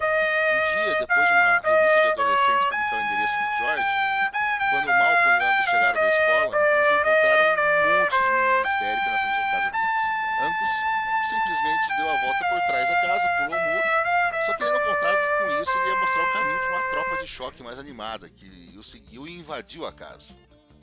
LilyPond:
\new Staff \with { instrumentName = "trumpet" } { \time 4/4 \tempo 4 = 111 dis''2 f''4 dis''4 | cis''4 gis''2 g''4 | gis''8 g''8 f''4 g''8 f''8 dis''4 | d''4 dis''4 d''4 c''4 |
g''2 a''2~ | a''2 g''4 f''4~ | f''4 e''4 f''8 e''8 d''4~ | d''4 c''2. | }